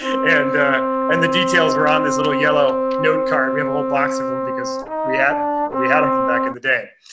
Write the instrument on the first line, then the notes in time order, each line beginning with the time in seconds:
trombone
0.00 C4
4.86 D#4
5.28 D4
5.72 C4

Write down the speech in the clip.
and uh, and the details were on this little yellow note card. We have a whole box of them because we had we had them from back in the day.